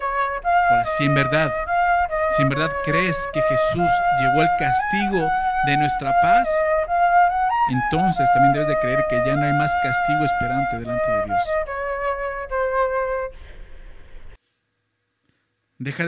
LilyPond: \new Staff \with { instrumentName = "flute" } { \time 4/4 \tempo 4 = 144 cis''4 f''4 dis''2 | f''4 dis''4 cis''2 | dis''4 f''2 fis''8 gis''8 | fis''16 gis''16 fis''2 f''4 dis''8~ |
dis''8 f''4 fis''8 ais''8 gis''8 fis''8 f''8~ | f''8 dis''2 f''4.~ | f''2 dis''4 f''8 dis''8 | cis''2 c''2 | }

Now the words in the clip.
Ahora, si en verdad, si en verdad crees que Jesús llevó el castigo de nuestra paz, entonces también debes de creer que ya no hay más castigo esperante delante de Dios. Deja